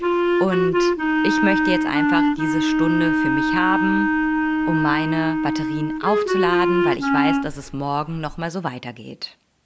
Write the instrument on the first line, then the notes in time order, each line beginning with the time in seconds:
clarinet
0.00 F4
0.48 F#4
0.71 F4
0.96 D#4
1.90 D4
2.36 D#4
6.02 G#4
6.25 F#4
6.49 F4
6.98 C#4